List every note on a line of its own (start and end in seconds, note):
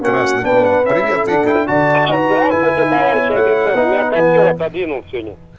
0.00 0.41 A#3
0.00 0.42 C#4
0.00 0.44 F#4
0.00 0.45 F#5
0.42 0.84 B3
0.42 0.83 D4
0.42 1.06 B4
0.42 0.64 G5
0.64 0.85 F#5
0.84 1.25 C#4
0.84 1.27 E4
0.84 1.26 E5
1.07 1.67 A4
1.26 1.68 D4
1.26 1.46 D4
1.26 1.46 F#5
1.46 1.66 E4
1.46 1.67 G5
1.66 2.08 D3
1.66 2.49 F#4
1.66 2.09 D5
1.66 2.08 A5
2.08 2.50 D#4
2.08 2.92 B4
2.08 2.50 A#5
2.49 3.74 E4
2.49 2.73 E4
2.49 3.33 G#5
2.73 2.94 D#4
2.93 3.12 C#4
2.93 3.73 C#5
3.12 3.33 B3
3.34 3.73 A3
3.34 4.13 F#5
3.73 4.15 B3
3.73 4.15 D#4
3.73 4.56 B4
4.13 4.56 E3
4.13 4.56 B3
4.13 4.55 G#5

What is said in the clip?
Красный провод. Привет, Игорь. Здравствуйте, товарищи офицеры. Меня коптер отодвинул сегодня.